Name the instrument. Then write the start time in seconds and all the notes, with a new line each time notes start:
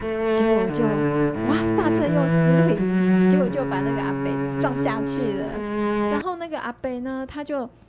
cello
0.00 A3
0.68 D3
1.34 A2
2.06 E3
2.78 F#3
3.46 C#3
5.52 G#3